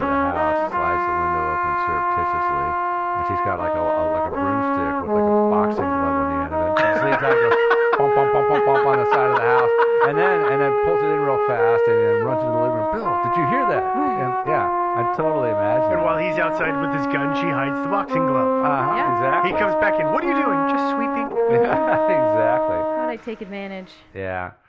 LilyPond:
\new Staff \with { instrumentName = "trombone" } { \time 4/4 \tempo 4 = 83 cis'8 dis'8 f'2.~ | f'4 dis'4 cis'4 gis4 | cis'4 dis'4 ais'4 gis'4~ | gis'4 ais'4 gis'2 |
ais'4 dis'4 f'4 fis'4 | f'4 dis'2 cis'4~ | cis'4 c'4 f'4 dis'4 | cis'4. ais8 dis'2 | }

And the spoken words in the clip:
of the house, Mm-hmm. slides the window open surreptitiously, and she's got like a, a like a broomstick with like a boxing glove on the end of it. And she leans out and goes bump bump bump bump bump on the side of the house, and then and then pulls it in real fast, and then runs into the living room. Bill, did you hear that? and yeah, I totally imagine. And while he's outside with his gun, she hides the boxing glove. uh huh, Yeah. exactly. He comes back in. What are you doing? Just sweeping. Yeah, exactly. Thought I'd take advantage. Yeah.